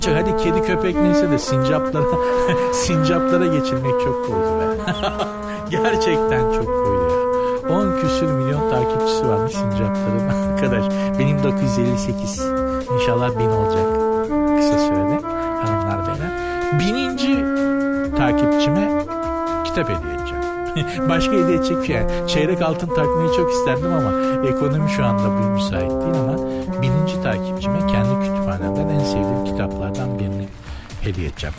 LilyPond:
\new Staff \with { instrumentName = "bassoon" } { \time 4/4 \tempo 4 = 63 a4 d'8 c'8 b4 c'4 | b8 a8 gis4 a4 b4 | c'4 a4 g2~ | g4 c'8 b8 a4 d'4 |
e'4 f'4 cis'4 d'4 | e'4 f'4 c'4 f4 | b4 c'4 g4 c4 | fis4 g4 g,2 | }